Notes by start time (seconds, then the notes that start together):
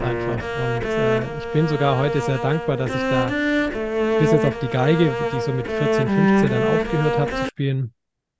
0.00 A#2
0.40 A#3
0.83 A3
1.22 A#3
2.88 C4
3.28 D4
3.73 A3
4.51 A#3
5.67 A3
6.06 G3
6.48 A3
6.85 A#3
7.31 C4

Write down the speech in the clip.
einfach. Und äh, ich bin sogar heute sehr dankbar, dass ich da bis jetzt auf die Geige, die ich so mit 14, 15 dann aufgehört habe zu spielen,